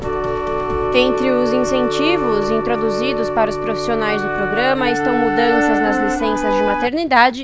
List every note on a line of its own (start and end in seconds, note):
0.00 5.47 D3
0.00 4.76 F#4
0.00 4.05 A4
0.00 4.78 D5
4.05 4.76 F#4
4.77 6.87 D4
4.77 6.18 A4
4.77 6.19 F#5
5.49 5.82 D4
5.82 6.17 C4
6.18 6.87 B3
6.18 6.87 B4
6.18 6.87 G#5